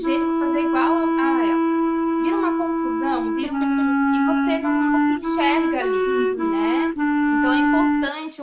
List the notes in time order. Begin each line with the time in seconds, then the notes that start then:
0.00 E4
3.49 C#4
4.60 D4
5.20 E4
5.78 F#4
6.35 E4
6.95 D4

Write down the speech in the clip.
jeito, vou fazer igual a ela. Vira uma confusão, vira um... e você não, não, se enxerga ali, uhum. né? Então é importante,